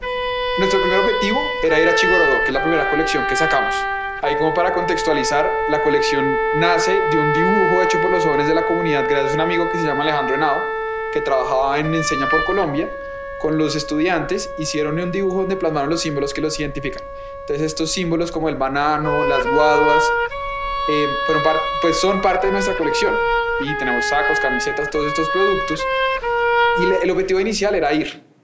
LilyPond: \new Staff \with { instrumentName = "oboe" } { \time 4/4 \tempo 4 = 71 b'2 a'4 g'4~ | g'4 a'2.~ | a'1~ | a'2 d''4 cis''4~ |
cis''1~ | cis''2~ cis''8 b'8 ais'4 | cis''2~ cis''8 b'8 ais'4 | gis'4. cis''4 c''8 ais'4 | }